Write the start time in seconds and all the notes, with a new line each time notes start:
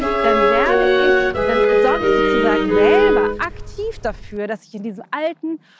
0.00 C#4 G#4 C#5 E5
0.65 A#3 F#4 F#5
1.33 G#3 G#4 B4 E5
1.67 D#5
1.99 G3 D#4 A#4
2.65 G#3 G#4 B4